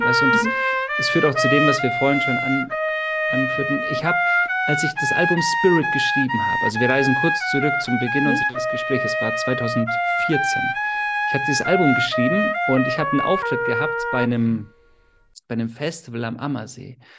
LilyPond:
\new Staff \with { instrumentName = "trumpet" } { \time 4/4 \tempo 4 = 134 ais'4 c''4 d''4 dis''4 | f''2 dis''2~ | dis''4 f''4 fis''4 gis''4 | ais''4 gis''4 ais''4 gis''4~ |
gis''8 fis''8 f''8 fis''8 gis''4 dis''4~ | dis''2 f''4 g''4 | gis''2 f''4 dis''4 | f''8 dis''8 cis''4 ais'2 | }